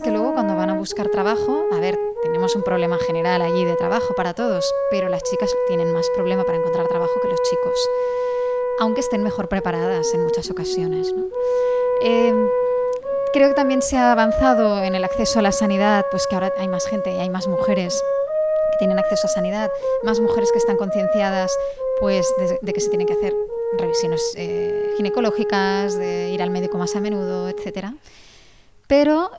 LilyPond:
\new Staff \with { instrumentName = "horn" } { \time 4/4 \tempo 4 = 69 dis'4 gis'4. ais'8 b'4~ | b'4 cis''4 b'2~ | b'2. ais'4 | fis'4 b'2 cis''4 |
dis''4 cis''2. | c''8 cis''8 dis''4. cis''16 c''16 ais'4 | dis''8 cis''8 c''4 gis'4 ais'4 | gis'1 | }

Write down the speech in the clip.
que luego cuando van a buscar trabajo, a ver, tenemos un problema general allí de trabajo para todos, pero las chicas tienen más problema para encontrar trabajo que los chicos, aunque estén mejor preparadas en muchas ocasiones. Eh, creo que también se ha avanzado en el acceso a la sanidad, pues que ahora hay más gente y hay más mujeres que tienen acceso a sanidad, más mujeres que están concienciadas pues de, que se tienen que hacer revisiones eh, ginecológicas, de ir al médico más a menudo, etcétera. Pero